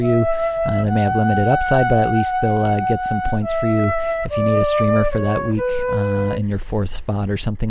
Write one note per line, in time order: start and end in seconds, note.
0.00 0.84 E5
0.84 3.41 F#5
3.41 4.27 E5
4.29 5.10 D5
5.10 5.53 C#5
5.57 6.42 B4